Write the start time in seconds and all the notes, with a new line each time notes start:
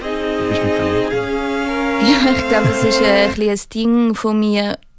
0.00 C4 D#4 G#4 D#5
1.10 C#4 F5
1.67 A#4
2.22 A3 C4 C5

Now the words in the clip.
Wie bist du mit dem umgegangen? Ja, ich glaube, es ist ein, ein Ding von mir,